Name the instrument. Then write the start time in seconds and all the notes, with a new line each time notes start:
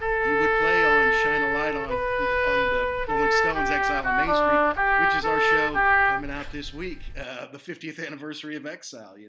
oboe
0.00 A4
1.89 B4
3.07 A4
3.54 G4
4.03 F#4
4.26 D4
4.75 G4
5.22 A4
5.74 G4